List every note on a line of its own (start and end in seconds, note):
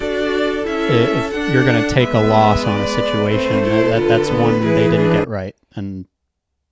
0.00 0.66 D4
0.00 0.63 F#4
0.00 1.97 A4
0.00 0.65 D5
0.63 1.32 C#4
0.63 1.29 E4
0.63 1.30 E5
1.30 1.97 D4
1.30 2.00 D4
1.30 1.96 F#5
1.97 3.27 G#3
1.97 3.29 B3
1.97 3.62 B4
1.97 2.63 E5
2.63 3.29 D5
3.27 3.93 A3
3.27 3.62 C4
3.27 3.95 C5
3.63 3.92 E4
3.63 4.62 A4
3.92 4.60 D3
3.92 4.25 F4
3.92 5.24 B4
4.27 4.60 B3
4.61 5.24 E3
4.61 4.94 E4
4.61 5.24 G#4
4.95 5.24 D4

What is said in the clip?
if you're going to take a loss on a situation, that, that that's one they didn't get right, and